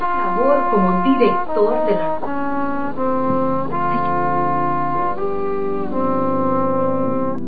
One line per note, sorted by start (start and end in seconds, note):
0.00 1.46 F4
1.46 2.20 D#4
2.25 2.95 C#4
2.95 3.69 C4
3.71 5.16 F4
5.16 5.90 G4
5.90 7.38 C4